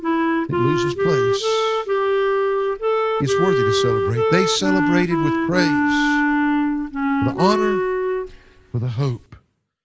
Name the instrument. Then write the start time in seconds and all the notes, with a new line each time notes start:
clarinet
0.00 E4
0.49 F4
0.95 G4
1.39 A4
1.85 G4
2.79 A4
3.25 G4
4.13 A4
4.59 D4
5.06 E4
5.51 D4
6.90 C#4
7.34 F#4